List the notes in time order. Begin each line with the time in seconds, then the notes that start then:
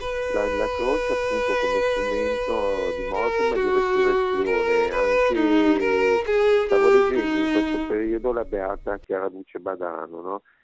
0.00 B4
3.14 A#4
3.55 F#4
4.45 A#4
4.92 B4
5.34 D#4
5.79 A#4
6.26 G#4
6.69 G4
7.14 D#4